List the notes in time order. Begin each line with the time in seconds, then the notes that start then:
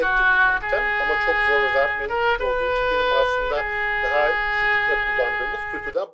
0.01 F#4
0.61 G#4
2.08 A#4
2.39 B4
3.55 G#4